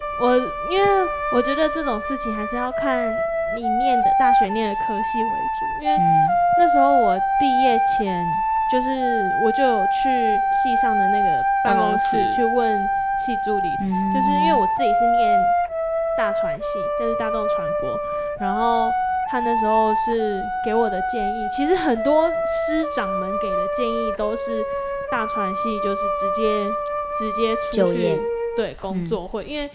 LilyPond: \new Staff \with { instrumentName = "flute" } { \time 4/4 \tempo 4 = 67 d''2. e''4 | fis''8 g''8 a''4. g''8 f''4 | g''4 a''4 g''2~ | g''2.~ g''8 a''8~ |
a''8 f''4 e''4 d''4.~ | d''8 fis''4 a''4 fis''4.~ | fis''8 e''4 d''4. cis''4 | d''2. ais'4 | }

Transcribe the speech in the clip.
我因为我觉得这种事情还是要看你念的大学念的科系为主，因为那时候我毕业前，就是我就有去系上的那个办公室室去问系助理，就是因为我自己是念大传系，但是大众传播，然后。他那时候是给我的建议，其实很多师长们给的建议都是大传系，就是直接直接出去对工作会，因为